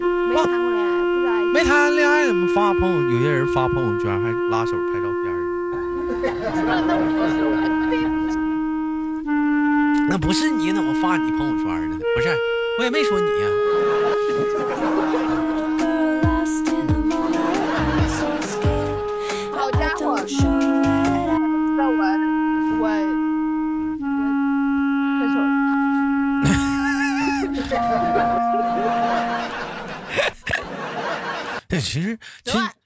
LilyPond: \new Staff \with { instrumentName = "clarinet" } { \time 4/4 \tempo 4 = 65 f'1~ | f'2. dis'4~ | dis'2 d'4 dis'4~ | dis'4 ais'4 gis'2 |
dis'1 | gis'2 cis'4 dis'4~ | dis'2 cis'2~ | cis'2 ais2 | }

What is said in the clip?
没谈过恋爱，不知道爱情。没谈恋爱怎么发朋友？有些人发朋友圈还拉手拍照片呢。那不是我，非不是那不是你怎么发你朋友圈的呢？不是，我也没说你呀.好家伙我我嗯我分手了，操！对，其实其实